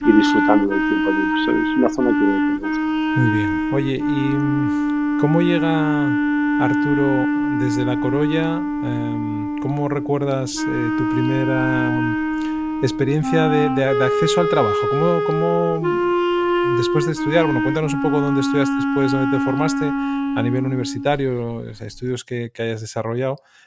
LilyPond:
\new Staff \with { instrumentName = "clarinet" } { \time 4/4 \tempo 4 = 91 d'4 dis'2 d'4 | dis'2 d'2~ | d'1~ | d'1 |
dis'1 | c'4 gis'2. | f'2 dis'4 cis'4~ | cis'1 | }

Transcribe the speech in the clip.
y disfrutando del tiempo allí. Es una zona que, me gusta mucho. Muy bien. Oye, ¿y mm, cómo llega Arturo desde La Corolla? Em, ¿Cómo recuerdas eh, tu primera mm, experiencia de, acceso al trabajo? ¿Cómo, ¿Cómo, después de estudiar, bueno, cuéntanos un poco dónde estudiaste después, dónde te formaste a nivel universitario, estudios que, hayas desarrollado,